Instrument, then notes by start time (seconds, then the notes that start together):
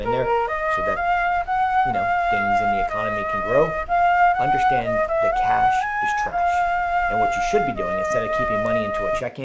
flute
0.04 A#4
0.47 D#5
0.96 F5
1.45 F#5
1.93 F5
2.88 D#5
3.88 F5
4.33 F#5
4.83 D#5
5.08 E5
5.32 F#5
5.80 G#5
6.31 F5
7.75 D#5